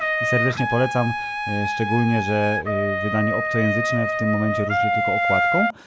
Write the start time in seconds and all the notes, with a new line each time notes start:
0.00 D#5
0.56 G#5
2.65 D#5
4.69 F5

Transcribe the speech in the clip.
I serdecznie polecam, y, szczególnie, że y, wydanie obcojęzyczne w tym momencie różni tylko okładką,